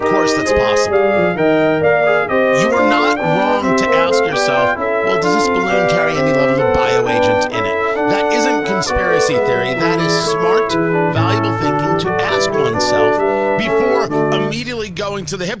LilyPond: <<
  \new Staff \with { instrumentName = "trumpet" } { \time 4/4 \tempo 4 = 132 dis''2 f''4 g''4 | f''4 dis''4 f''4 g''4 | e''4 f''8 g''4 e''4 f''8~ | f''4. e''4 fis''4 g''8~ |
g''8 e''4 fis''2 d''8~ | d''8 e''4. d''8 cis''4 b'8~ | b'8 a'2 d''4 cis''8 | d''4 e''2 d''4 | }
  \new Staff \with { instrumentName = "horn" } { \time 4/4 ais'4 c''4 d''4 dis''4 | d''4 c''4. a'8 d''8 b'8 | g'8 c''4 d''4 a'4.~ | a'8 d''4 c''2 b'8~ |
b'8 a'2. b'8~ | b'4. a'8 gis'8 a'4 gis'8~ | gis'8 e'4 fis'8 g'8 a'8 b'8 g'8 | fis'4 b'4 a'8 g'8 fis'4 | }
  \new Staff \with { instrumentName = "trombone" } { \time 4/4 g'4 gis'2 ais'4~ | ais'8 gis'8 g'4 f'4 d'4 | c'4. g'8 f'8 e'4 f'8~ | f'8 g'2 a'4 d'8~ |
d'8 e'4 d'4. e'8 fis'8~ | fis'8 b4 e'2~ e'8 | d'8 cis'4 d'4 fis'8 e'4 | d'2 cis'4 a4 | }
  \new Staff \with { instrumentName = "tuba" } { \time 4/4 dis'4 gis4 g8 f8 dis4 | ais4 c'4 d'4 b4 | c'8 ais8 a8 b4 cis'4 d'8 | c'8 b4 c'4 b8 a8 b8~ |
b8 cis'4 d'4. cis'8 b8 | a8 gis8 fis8 e4 a4 e8~ | e8 a,4 d8 e8 fis8 g8 a8 | b8 a8 g4 a4 d4 | }
>>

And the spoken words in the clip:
course, that's possible. You are not wrong to ask yourself, well, does this balloon carry any level of bioagent in it? That isn't conspiracy theory. That is smart, valuable thinking to ask oneself before immediately going to the hip